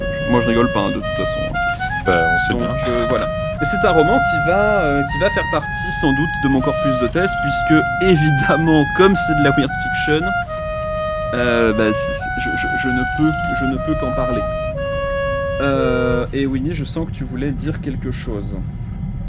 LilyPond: \new Staff \with { instrumentName = "clarinet" } { \time 4/4 \tempo 4 = 118 cis''2 dis''4 f''8 fis''16 gis''16 | fis''4 dis''2 f''4~ | f''2 ais''4 gis''4~ | gis''4 dis''4 f''2 |
g''4 gis''4 f''4 fis''4 | f''8 dis''2~ dis''8 cis''4 | fis''2 f''4 dis''4~ | dis''4 cis''2 ais'4 | }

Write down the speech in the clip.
Je- moi, je rigole pas, hein, de toute façon. hein. Bah, on sait bien. Euh, voilà. Et c'est un roman qui va, euh, qui va faire partie sans doute de mon corpus de thèse, puisque évidemment, comme c'est de la weird fiction, euh, bah, je, ne peux, je ne peux qu'en parler. Et Winnie, je sens que tu voulais dire quelque chose.